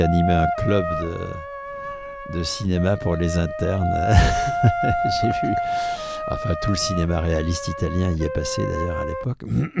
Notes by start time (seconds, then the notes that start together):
0.00 F5
0.55 D#5
1.02 C#5
2.73 D#5
3.79 F5
5.96 D#5
7.06 C#5
8.19 C5